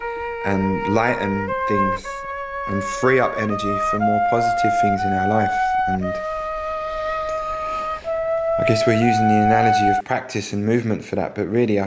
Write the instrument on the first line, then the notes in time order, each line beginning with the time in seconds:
flute
0.00 A#4
1.47 C5
2.03 C#5
3.48 D#5
3.99 F5
4.96 F#5
6.00 D#5
8.03 E5
9.00 F#5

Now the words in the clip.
and lighten things and free up energy for more positive things in our life. And I guess we're using the analogy of practice and movement for that, but really, I